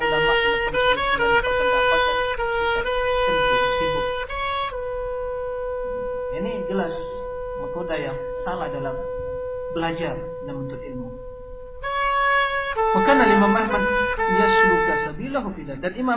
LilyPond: \new Staff \with { instrumentName = "oboe" } { \time 4/4 \tempo 4 = 127 ais'4. b'8 cis''8 ais'8 b'4~ | b'4 ais'4 b'2~ | b'4 cis''4 b'2~ | b'1~ |
b'1~ | b'1~ | b'4 cis''2 a'4~ | a'4 b'4 a'2 | }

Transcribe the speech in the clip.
ulama dalam perselisihan pendapat dan sikap. Kan sibuk. Ini jelas metode yang salah dalam belajar dan menuntut ilmu. Maka Imam Ahmad yasluka sabilahu fila dan Imam